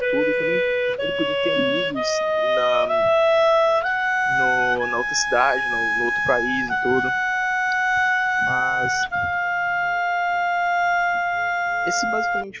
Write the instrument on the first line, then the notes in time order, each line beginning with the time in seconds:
clarinet
0.00 B4
0.97 C#5
1.94 D#5
2.87 E5
3.82 F#5
4.78 G#5
6.69 F#5
9.10 F5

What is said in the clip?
tudo, e também ele podia ter amigos na no, na outra cidade, no, no outro país e tudo. Mas. Esse basicamente